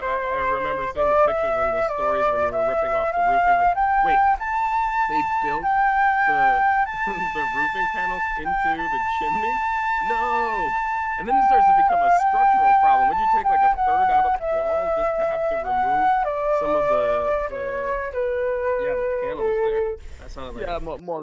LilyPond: \new Staff \with { instrumentName = "flute" } { \time 4/4 \tempo 4 = 96 c''4. d''8 e''4 d''4 | e''4 f''4 g''4 a''4~ | a''4 g''2 a''4~ | a''4. g''8 a''2~ |
a''2 g''4 f''8 g''8~ | g''4 a''8 g''8 fis''4 e''4~ | e''4 fis''4 d''2 | cis''4 b'2 a'4 | }